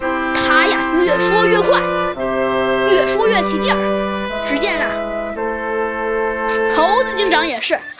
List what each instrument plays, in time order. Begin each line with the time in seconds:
0.00 bassoon C4, clarinet E4, oboe G4, flute C5
1.05 bassoon F3, clarinet F4, oboe A4
1.60 oboe B4, flute D5
2.13 bassoon C3, clarinet G4, flute E5
2.19 oboe C5
3.18 oboe B4, flute D5
3.25 bassoon G3
4.28 bassoon G#3, clarinet E4, flute E5
5.35 bassoon A3, oboe A4, flute C5